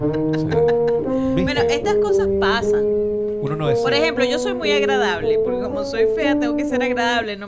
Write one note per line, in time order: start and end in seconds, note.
0.00 0.50 D#3
0.51 1.03 A#3
1.05 1.55 C4
1.55 1.81 A#3
1.82 2.06 G#3
2.06 2.57 G3
2.60 3.63 G#3
3.64 4.15 A#3
4.15 4.62 B3
4.62 5.13 G#3
5.22 5.45 A3
5.45 5.69 B3
5.69 5.95 C#4
5.95 6.20 A3
6.21 6.70 D4
6.70 7.22 B3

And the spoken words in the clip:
O sea, ¿viste? Bueno, estas cosas pasan. Uno no decide. Por ejemplo, yo soy muy agradable, porque como soy fea, tengo que ser agradable, no